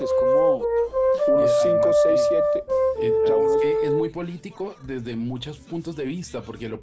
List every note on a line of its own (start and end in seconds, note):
0.00 0.59 C5
0.59 0.89 A#4
0.92 1.18 C5
1.18 2.65 D5
2.67 2.95 C5
2.95 4.13 A4